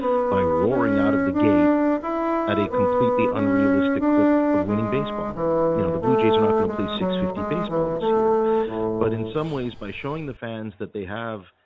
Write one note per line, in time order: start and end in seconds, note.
0.00 0.67 B3
0.70 1.33 C#4
1.33 1.99 D4
2.02 2.68 E4
2.70 3.34 B3
3.34 3.99 C#4
3.99 4.65 D4
4.67 5.34 G#3
5.35 6.01 E3
6.01 6.66 A3
6.66 6.99 G#3
6.99 7.32 F#3
7.35 7.68 G#3
7.68 8.00 E3
8.00 8.65 A3
8.65 9.32 A2